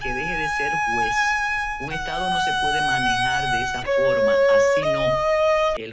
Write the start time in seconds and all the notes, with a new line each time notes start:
0.00 G#5
1.90 F#5
3.86 C#5
4.82 D#5